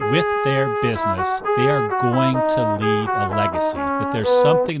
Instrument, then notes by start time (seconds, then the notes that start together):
trombone
0.00 G#4
0.94 E4
1.17 F#4
1.44 G#4
1.90 F#4
2.13 E4
2.33 D#4
2.81 G#4
3.06 F#4
3.31 E4
3.52 D#4
3.74 C#4
4.21 B3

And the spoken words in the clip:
with their business, they are going to leave a legacy, that there's something